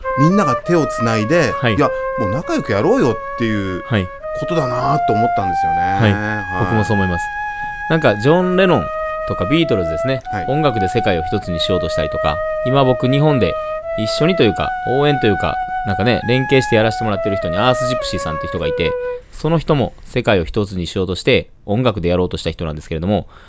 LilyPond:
\new Staff \with { instrumentName = "flute" } { \time 4/4 \tempo 4 = 100 c''8 d''8 dis''4 cis''4 c''4 | cis''2. dis''4 | f''4 g''4 gis''2~ | gis''2 dis''2 |
e''4 fis''2 dis''4~ | dis''2. e''4 | fis''2. gis''4 | fis''8 e''8 dis''4 cis''4 b'4 | }